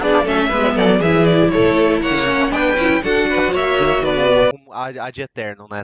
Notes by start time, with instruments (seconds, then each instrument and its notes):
0.00 cello B3, viola D4, violin G#4 D5
0.23 cello A3, viola C#4, violin A4 E5
0.48 cello G#3, viola B3, violin B4
0.74 cello F#3, violin A4 D5
0.98 cello E3, viola E4, violin G#4 E5
1.25 violin D5
1.49 cello A3, violin A4 C#5
2.01 cello A#3, violin C#5 F#5
2.26 viola C#4
2.49 cello B3, viola D4, violin B4 G5
2.76 cello C#4, viola E4
3.02 cello D4, viola F#4, violin A4 F#5
3.29 violin B4
3.52 cello A#3, violin C#5 E5
4.03 cello B3, violin B4 D5